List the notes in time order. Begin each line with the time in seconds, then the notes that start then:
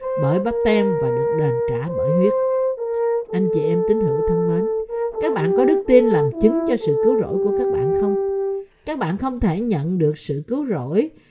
0.00 C5
0.45 A#4
1.86 C5
2.77 A#4
3.28 A4
4.89 A#4
5.14 A4
5.37 G4
5.85 A4
6.32 E4
6.80 A4
7.25 G4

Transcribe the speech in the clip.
bởi bắp tem và được đền trả bởi huyết. Anh chị em tín hữu thân mến, các bạn có đức tin làm chứng cho sự cứu rỗi của các bạn không? Các bạn không thể nhận được sự cứu rỗi